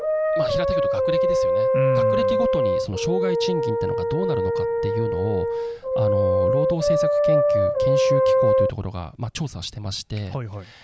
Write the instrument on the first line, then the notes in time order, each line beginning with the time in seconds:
horn
0.00 D#5
0.48 C#5
0.95 C5
2.91 A#4
5.82 C5
6.78 D5
7.74 C5